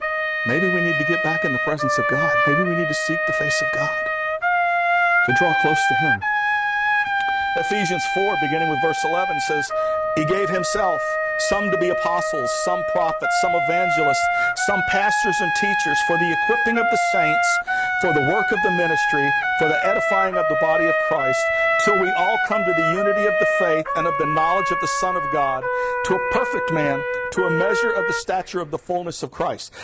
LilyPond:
\new Staff \with { instrumentName = "trumpet" } { \time 4/4 \tempo 4 = 68 dis''2 d''4 dis''4~ | dis''4 f''4 g''4 gis''4 | g''2. dis''4~ | dis''2. f''4~ |
f''8 fis''8 gis''2 f''4 | fis''4 gis''4 fis''8 e''8 dis''4 | e''4 fis''8 e''8 dis''4 cis''4~ | cis''4 b'2 ais'4 | }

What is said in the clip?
maybe we need to get back in the presence of God. Maybe we need to seek the face of God to draw close to Him. Ephesians 4, beginning with verse 11, says, He gave Himself some to be apostles, some prophets, some evangelists, some pastors and teachers for the equipping of the saints, for the work of the ministry, for the edifying of the body of Christ, till we all come to the unity of the faith and of the knowledge of the Son of God, to a perfect man, to a measure of the stature of the fullness of Christ.